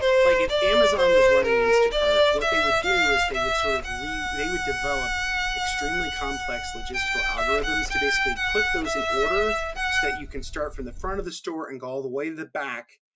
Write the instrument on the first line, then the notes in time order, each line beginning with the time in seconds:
violin
0.00 C5
0.49 D5
0.97 C5
1.42 A#4
1.91 D5
2.41 E5
2.83 F5
3.34 E5
3.84 F#5
6.93 G5
7.37 E5
7.63 F#5
7.89 G5
8.35 F#5
8.84 E5
9.74 F#5